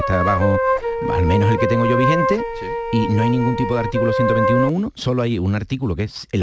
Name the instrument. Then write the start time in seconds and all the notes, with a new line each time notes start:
flute
0.00 C#5
0.39 C5
0.81 A#4
1.57 C5
2.37 A#4
3.93 C5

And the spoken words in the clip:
está bajo, al menos el que tengo yo vigente, y no hay ningún tipo de artículo 121.1, solo hay un artículo que es el